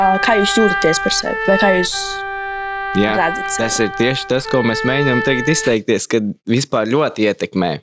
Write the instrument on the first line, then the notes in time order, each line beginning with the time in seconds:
oboe
0.00 G4
1.24 A4
1.91 G4
4.44 A4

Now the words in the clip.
kā jūs jūtaties par sevi, vai kā jūs jā, tas ir tieši tas, ko mēs mēģinām tagad izteikties, kad vispār ļoti ietekmē.